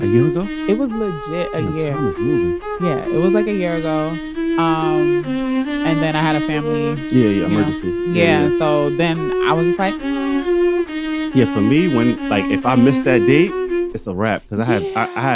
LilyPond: \new Staff \with { instrumentName = "viola" } { \time 4/4 \tempo 4 = 138 f'4 dis'4 gis'2~ | gis'8 g'8 f'4 gis'8 g'8 f'4 | dis'2 e'4 f'4 | c'4 d'4 dis'4 ais4 |
dis'2 f'2~ | f'4 fis'4 f'8 dis'8 cis'4 | f'4 dis'4 cis'4 dis'4 | cis'4 c'4 f'4 fis'8 f'8 | }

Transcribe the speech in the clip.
a year ago. It was legit a Damn, year. time is moving. Yeah, it was like a year ago. Um, and then I had a family. Yeah, yeah. Emergency. Yeah, so then I was just like, mm, Yeah, for me, when like if I miss that date, it's a wrap because I have I, I Yeah.